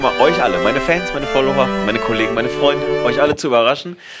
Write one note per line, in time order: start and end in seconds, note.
0.00 0.44 B3
0.00 1.16 G4
0.00 0.45 D5
0.00 0.45 G5
0.44 0.91 C4
0.44 0.93 C5
0.44 0.93 E5
0.93 1.18 B3
0.93 1.88 D5
0.93 1.16 G5
1.19 1.43 A3
1.19 1.42 A4
1.19 1.42 F5
1.42 1.90 G3
1.42 1.90 B4
1.42 2.38 E5
1.88 2.38 A3
1.88 2.14 A4
1.88 2.36 C#5
2.16 2.39 G4
2.38 3.32 D3
2.38 3.32 F#4
2.38 3.32 A4
2.38 3.32 D5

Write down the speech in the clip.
mal, euch alle, meine Fans, meine Follower, meine Kollegen, meine Freunde, euch alle zu überraschen